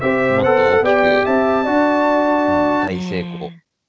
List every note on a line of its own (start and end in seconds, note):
0.00 0.43 C4
0.00 0.43 G4
0.00 0.83 C5
0.00 0.41 E5
0.42 0.64 B3
0.42 0.84 A4
0.42 0.84 F#5
0.64 0.81 A3
0.81 1.23 B3
0.81 1.65 G4
0.81 1.24 D5
0.81 1.25 G5
1.24 1.67 C4
1.24 1.63 E5
1.24 2.88 A5
1.63 2.88 D4
1.63 2.88 F#4
1.63 2.87 D5